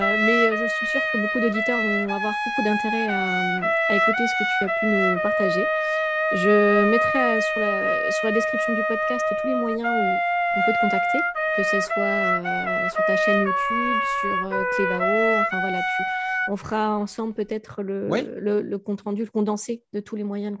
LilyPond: \new Staff \with { instrumentName = "trumpet" } { \time 4/4 \tempo 4 = 116 e''4 dis''2 e''4 | gis''2 fis''4 e''4 | fis''4 e''4 dis''2~ | dis''1~ |
dis''2. f''4~ | f''2 dis''4 e''4 | fis''8 e''8 dis''4 cis''2 | b'4 e''4 fis''2 | }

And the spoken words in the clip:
mais je suis sûre que beaucoup d'auditeurs vont avoir beaucoup d'intérêt à, à, écouter ce que tu as pu nous partager. Je mettrai sur la, sur la description du podcast tous les moyens où on peut te contacter, que ce soit euh, sur ta chaîne YouTube, sur euh, Clévao. Enfin voilà, tu, on fera ensemble peut-être le, le, compte rendu, le condensé de tous les moyens de